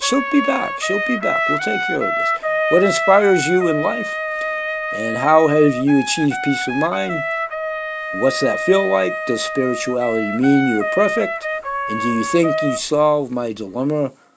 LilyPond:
\new Staff \with { instrumentName = "trumpet" } { \time 4/4 \tempo 4 = 150 cis''2 dis''4 e''4 | fis''4 e''4 dis''4 e''4 | fis''4 dis''2.~ | dis''2~ dis''8. gis''4 fis''16~ |
fis''8. gis''8 fis''8 e''4 dis''4~ dis''16~ | dis''1~ | dis''4 e''4 fis''4 dis''4 | e''8 dis''8 cis''2 dis''4 | }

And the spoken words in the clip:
She'll be back. She'll be back. We'll take care of this. What inspires you in life? And how have you achieved peace of mind? What's that feel like? Does spirituality mean you're perfect? And do you think you solved my dilemma